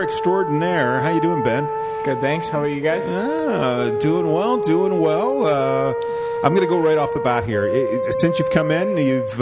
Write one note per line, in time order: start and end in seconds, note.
0.00 2.82 A4
2.82 3.74 A#4
3.74 5.59 G#4
5.59 7.46 A#4
7.51 9.37 C5